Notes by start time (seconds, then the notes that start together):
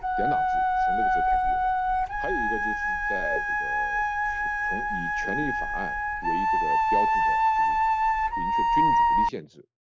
0.00 F#5
2.08 G#5
6.22 A5
8.30 A#5